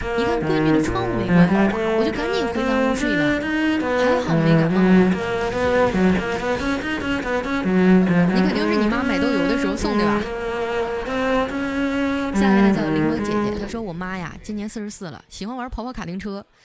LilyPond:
\new Staff \with { instrumentName = "cello" } { \time 4/4 \tempo 4 = 141 ais4 dis4 ais,4 f8 g8 | a4 ais4 c'4 d'4 | dis'4 b4 e4 fis4 | ais4 b4 fis8 ais8 b8 cis'8 |
dis'8 cis'8 b8 cis'8 fis4 f8 fis8 | gis4 cis'2 gis4 | ais2 c'4 cis'4~ | cis'4 g4 dis4 gis4 | }